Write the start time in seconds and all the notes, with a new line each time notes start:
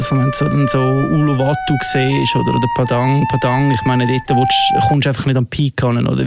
0.00 D5
1.38 F#5
2.09 A#5
2.82 A5
4.27 G5